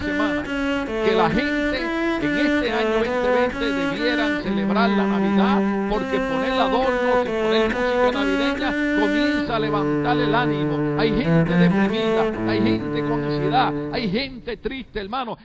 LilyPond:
\new Staff \with { instrumentName = "cello" } { \time 4/4 \tempo 4 = 136 d'4 cis'4 a4 d'4 | e'4 d'4 a4 b4 | cis'4 d'4 g2~ | g4. c'2 b8~ |
b8 a4 b4 cis'4 d'8~ | d'4. d2~ d8~ | d4. e8 f8 g8 a4 | a,4 d2. | }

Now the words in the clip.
semana que la gente en este año 2020 debieran celebrar la Navidad porque poner adornos y poner música navideña comienza a levantar el ánimo. Hay gente deprimida, hay gente con ansiedad, hay gente triste, hermano.